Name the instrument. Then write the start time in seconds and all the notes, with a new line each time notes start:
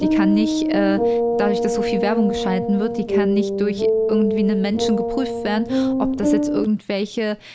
tuba
0.00 D#4
0.97 A#3
3.07 G3
3.77 A3
4.76 A#3
5.69 C4
6.22 D4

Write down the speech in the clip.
Die kann nicht, äh, dadurch, dass so viel Werbung geschalten wird, die kann nicht durch irgendwie einen Menschen geprüft werden, ob das jetzt irgendwelche